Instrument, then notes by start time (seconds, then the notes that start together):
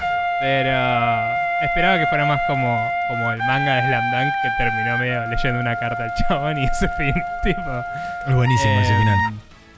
trumpet
0.00 F5
3.38 G5
5.07 F5
8.45 A#5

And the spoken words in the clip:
Pero esperaba que fuera más como, como el manga de Slam Dunk que terminó medio leyendo una carta al chabón y ese fin. Tipo. Es buenísimo ese Eh, final.